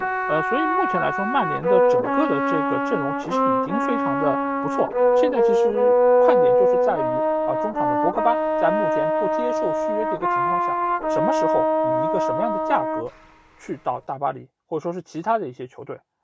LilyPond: \new Staff \with { instrumentName = "trombone" } { \time 4/4 \tempo 4 = 147 fis'1 | b4 cis'2. | c'4 cis'2. | b4 ais4 b2~ |
b4 dis'2 d'4 | dis'1~ | dis'4 f'2 dis'4~ | dis'1 | }